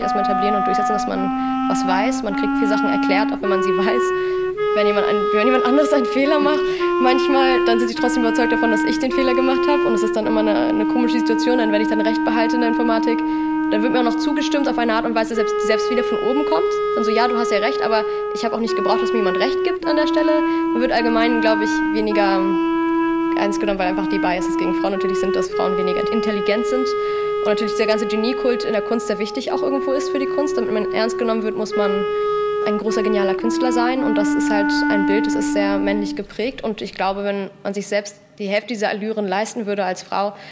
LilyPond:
\new Staff \with { instrumentName = "clarinet" } { \time 4/4 \tempo 4 = 53 b4 c'4 cis'4 fis'4 | gis'4. fis'8 f'4 dis'4 | f'4 dis'2.~ | dis'4. gis'2~ gis'8~ |
gis'8 fis'4 e'4 dis'4 e'8~ | e'4 dis'8 e'8 fis'8 gis'4.~ | gis'2 fis'2 | gis'4 fis'8 e'8 d'2 | }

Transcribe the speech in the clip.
erstmal etablieren und durchsetzen, dass man was weiß. Man kriegt viele Sachen erklärt, auch wenn man sie weiß wenn jemand, ein, wenn jemand anderes einen Fehler macht, manchmal, dann sind sie trotzdem überzeugt davon, dass ich den Fehler gemacht habe. Und es ist dann immer eine, eine, komische Situation, denn wenn ich dann Recht behalte in der Informatik, dann wird mir auch noch zugestimmt auf eine Art und Weise, selbst, die selbst wieder von oben kommt. Dann so, ja, du hast ja recht, aber ich habe auch nicht gebraucht, dass mir jemand Recht gibt an der Stelle. Man wird allgemein, glaube ich, weniger eins genommen, weil einfach die Biases gegen Frauen natürlich sind, dass Frauen weniger intelligent sind. Und natürlich dieser ganze Geniekult in der Kunst sehr wichtig auch irgendwo ist für die Kunst. Damit man ernst genommen wird, muss man ein großer, genialer Künstler sein. Und das ist halt ein Bild, das ist sehr männlich geprägt. Und ich glaube, wenn man sich selbst die Hälfte dieser Allüren leisten würde als Frau,